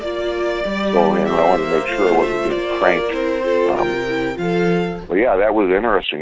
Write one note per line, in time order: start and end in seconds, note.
0.00 0.63 A#3
0.00 0.64 F4
0.00 1.24 D5
0.00 1.26 D5
0.64 1.28 G3
0.64 1.88 G4
1.24 1.58 C4
1.24 2.81 C5
1.24 1.86 E5
1.58 1.87 A#3
1.86 2.50 A3
1.86 3.09 F4
1.86 2.17 F5
2.22 2.49 E5
2.49 3.12 A#3
2.49 3.12 D5
2.81 3.44 A#4
3.09 3.73 C4
3.09 3.40 E4
3.09 3.76 C5
3.43 4.06 F4
3.43 3.73 A4
3.73 4.36 C3
3.73 4.36 A#4
3.73 4.37 G5
4.07 4.34 E4
4.34 5.00 F3
4.34 4.97 F4
4.34 5.00 F5
4.41 5.04 A4